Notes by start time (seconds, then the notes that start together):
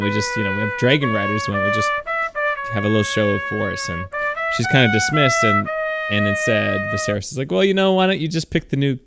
0.00 B4
1.00 C#5
1.52 D5
2.05 E5
2.34 D5
2.56 C#5
4.12 D5
4.35 E5
4.62 F#5
5.13 E5
5.65 D#5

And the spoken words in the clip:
we just, you know, we have dragon riders, why don't we just have a little show of force?" And she's kind of dismissed and and instead Viserys is like, well, you know, why don't you just pick the new